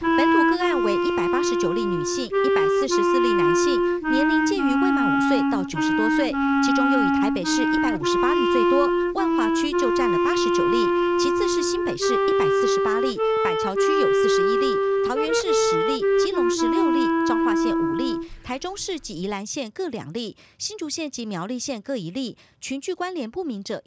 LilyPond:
\new Staff \with { instrumentName = "clarinet" } { \time 4/4 \tempo 4 = 105 e'4 f'2. | g'4 f'2 dis'4 | cis'2 dis'4 cis'4~ | cis'4 dis'4 f'2 |
e'4 f'2.~ | f'4 g'2 a'4 | g'2~ g'8 a'16 ais'16 a'4 | g'8 f'8 e'2. | }